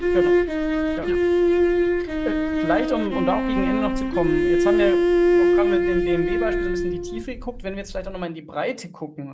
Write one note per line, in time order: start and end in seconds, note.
0.00 0.47 F4
0.47 0.99 D#4
1.03 2.06 F4
2.07 3.09 D#4
3.09 4.12 C4
4.12 7.23 F4